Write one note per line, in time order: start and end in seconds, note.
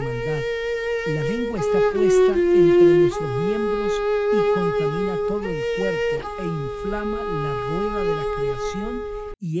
0.00 1.56 A#4
1.56 1.95 G#4
1.95 2.33 F#4
2.33 3.11 F4
3.11 5.43 G#4
5.43 6.21 A#4
6.22 9.34 G#4